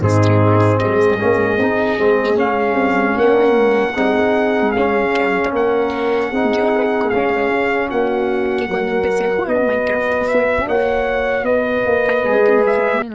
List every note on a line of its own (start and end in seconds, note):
0.00 0.79 G#2
0.00 1.18 C4
0.00 0.78 D#4
0.00 0.78 G#4
0.78 1.19 G#3
0.78 3.15 G#4
0.78 2.36 D#5
1.18 1.57 A#3
1.18 1.58 C#4
1.57 1.96 C4
1.57 1.98 D#4
1.98 2.35 G#3
1.98 2.35 C4
2.35 3.93 C#4
2.35 2.74 C#4
2.35 3.18 F5
2.74 3.13 C4
3.16 3.95 A#3
3.16 3.93 A#4
3.16 4.72 F#5
3.93 4.74 C4
3.93 4.75 D#4
3.93 5.51 G#4
4.72 5.52 C#4
4.72 6.33 C#4
4.72 5.50 F5
5.52 6.31 A#3
5.52 6.30 A#4
5.52 7.09 F#5
6.30 7.10 C4
6.30 7.12 D#4
6.30 7.88 G#4
7.09 7.91 C#4
7.09 8.69 C#4
7.09 7.88 F5
7.88 8.68 A#3
7.88 8.67 F#4
7.88 9.48 F#5
8.68 9.47 F#3
8.68 12.24 F#4
8.68 9.47 A#4
9.47 10.65 B3
9.47 10.65 B4
9.47 10.27 D#5
10.27 10.67 E5
10.66 11.42 A#3
10.66 11.45 C#5
10.66 11.44 F#5
11.42 11.82 B3
11.42 13.02 B4
11.42 12.63 D#5
11.85 12.24 A#3
12.24 13.02 G#3
12.24 13.02 G#4
12.66 13.02 E5